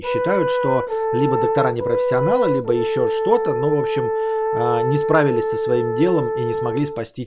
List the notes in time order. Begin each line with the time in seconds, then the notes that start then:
0.02 B4
0.88 A4
1.78 B4
2.64 A4